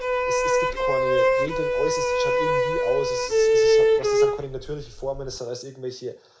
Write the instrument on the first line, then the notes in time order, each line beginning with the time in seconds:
violin
0.00 B4
0.75 C5
1.48 B4
3.29 A4
4.02 G#4